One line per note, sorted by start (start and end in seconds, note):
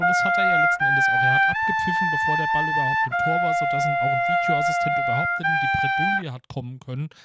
0.00 0.78 F5
0.79 1.53 G5
1.53 3.09 A5
3.10 5.42 F5
5.42 6.20 G5